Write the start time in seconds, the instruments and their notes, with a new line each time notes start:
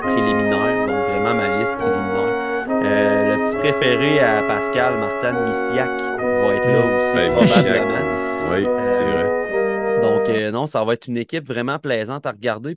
0.00 tuba C4, trombone F4, horn G#4, trumpet D#5
0.44 trombone D#4
0.87 trombone C#4, tuba C#4, trumpet F5
1.77 tuba A#3, horn A#4, trumpet F#5
2.66 tuba C4, trombone D#4, horn G#4, trumpet D#5
3.52 trombone C#4, tuba C#4, trumpet E5
5.31 tuba A#3, horn F#4, trumpet F#5
6.18 trombone B3, tuba B3, trumpet D#5
7.27 trumpet E5
7.74 tuba A#3, trombone C#4
8.60 trombone B3, tuba B3, trumpet D#5
9.06 horn G#4
9.49 tuba G3, trombone A#3, horn A#4